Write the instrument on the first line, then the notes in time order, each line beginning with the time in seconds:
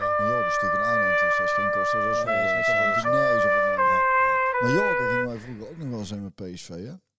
trumpet
0.00 D5
2.26 E5
3.04 D5
3.77 C5
4.53 B4